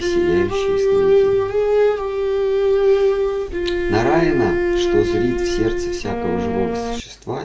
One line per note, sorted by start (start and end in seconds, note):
0.00 0.49 F4
0.49 1.49 G4
1.49 1.97 G#4
1.97 3.47 G4
3.52 6.02 F4
6.03 7.00 A#3